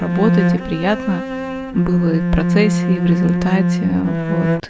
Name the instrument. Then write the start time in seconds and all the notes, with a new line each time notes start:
cello
0.00 F3
0.59 C4
1.74 F3
4.03 E3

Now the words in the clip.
работать, и приятно было и в процессе, и в результате. Вот.